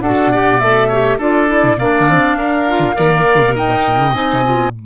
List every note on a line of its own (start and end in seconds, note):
0.00 0.59 D4
0.00 0.32 F#4
0.00 0.31 A4
0.00 0.58 F#5
0.31 0.61 G4
0.31 0.88 D5
0.58 1.17 A3
0.58 0.91 A4
0.58 1.17 E5
0.88 1.20 G4
0.88 1.17 C#5
1.17 1.76 D4
1.17 1.47 F4
1.17 1.76 A4
1.17 1.78 D5
1.47 1.76 E4
1.78 2.08 A#3
1.78 2.68 D4
1.78 2.37 D5
1.78 3.55 F5
2.08 2.35 C4
2.35 2.94 D4
2.35 2.95 A#4
2.68 2.93 F4
2.93 3.54 A#3
2.93 4.11 A#4
2.93 3.54 D5
3.54 4.13 D#4
3.54 4.70 D#5
3.54 4.13 G5
4.13 4.70 C4
4.13 4.43 D#4
4.13 4.70 G#5
4.44 4.70 F4